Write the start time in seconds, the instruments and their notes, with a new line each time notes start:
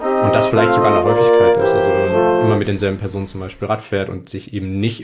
0.00 bassoon C4, trombone D#4, saxophone G4, clarinet D#5
0.51 bassoon A3, trombone C4, saxophone F4, clarinet F5
0.78 clarinet D#5
1.03 trombone A#3, bassoon A#3, clarinet D5
1.55 bassoon E3, saxophone G4, clarinet C5
2.06 bassoon F3, trombone A3, saxophone F4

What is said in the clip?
und das vielleicht sogar eine Häufigkeit ist. Also wenn man immer mit denselben Personen zum Beispiel Rad fährt und sich eben nicht